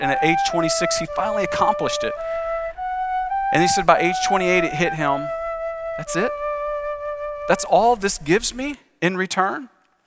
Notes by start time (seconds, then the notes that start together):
0.00 G5
0.49 E5
1.06 D5
2.16 E5
2.75 F#5
3.29 G5
3.88 F#5
4.39 E5
4.67 F#5
4.83 G5
4.97 E5
6.06 D5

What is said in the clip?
And at age 26, he finally accomplished it. And he said by age 28, it hit him. That's it? That's all this gives me in return?